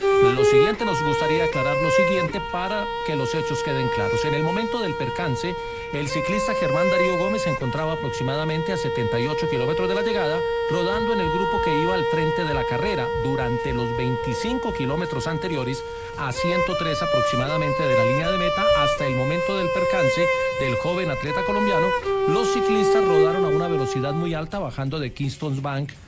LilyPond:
\new Staff \with { instrumentName = "violin" } { \time 4/4 \tempo 4 = 79 g'8 gis'8 ais'4 c''4 ais'4~ | ais'1 | c''2 ais'2~ | ais'1~ |
ais'1~ | ais'4. c''8 d''4 c''4 | d''4 c''2. | b'4 g'2. | }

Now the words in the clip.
lo siguiente, nos gustaría aclarar lo siguiente para que los hechos queden claros. En el momento del percance, el ciclista Germán Darío Gómez se encontraba aproximadamente a 78 kilómetros de la llegada, rodando en el grupo que iba al frente de la carrera durante los 25 kilómetros anteriores a 103 aproximadamente de la línea de meta hasta el momento del percance del joven atleta colombiano, los ciclistas rodaron a una velocidad muy alta bajando de Kingston's Bank